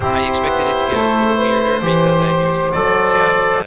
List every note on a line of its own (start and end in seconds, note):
0.00 0.44 C4
0.00 1.81 E4
0.00 0.90 G4
0.00 2.72 C5
0.44 0.90 B3
0.91 1.81 A3
0.91 1.35 A4
1.35 1.80 B4
1.81 2.72 E3
1.81 2.72 G4
1.81 3.62 C5
2.72 3.62 F#3
2.72 3.62 A4
2.72 3.62 D5